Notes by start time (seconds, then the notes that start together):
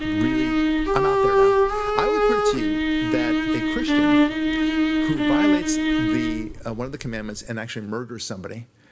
0.00 D#4
0.86 G4
1.69 G#4
2.56 D#4
3.87 D4
4.29 D#4
5.17 D4
5.61 D#4